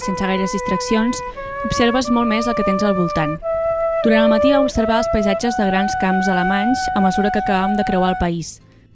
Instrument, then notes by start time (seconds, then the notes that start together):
flute
0.00 B4
1.35 C#5
2.03 D5
3.41 E5
4.02 D5
4.73 E5
5.39 F#5